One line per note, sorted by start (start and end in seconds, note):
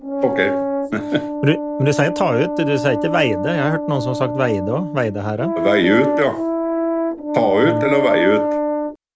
0.00 0.89 C#4
0.89 5.37 D4
5.37 5.81 E4
5.81 6.26 D4
6.27 7.17 E4
7.18 8.96 D4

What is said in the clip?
ok. men, du, men, du, sier ta ut, du sier ikke veide. Jeg har hørt noen som har sagt veide òg. Veide her, Veie ut, ja. Ta ut mm. eller veie ut.